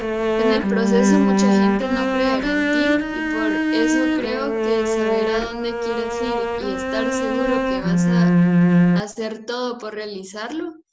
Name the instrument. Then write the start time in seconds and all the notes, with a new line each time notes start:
cello
0.00 A3
0.62 G3
1.81 C4
2.42 D4
2.99 D#4
4.22 A3
5.43 A#3
6.61 C4
7.83 F3